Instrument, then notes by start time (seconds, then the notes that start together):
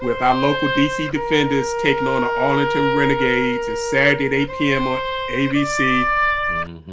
oboe
0.00 C5
1.14 A#4
4.47 C5
5.54 D5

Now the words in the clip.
with our local DC Defenders taking on the Arlington Renegades. It's Saturday at 8 p.m. on ABC. Mm-hmm.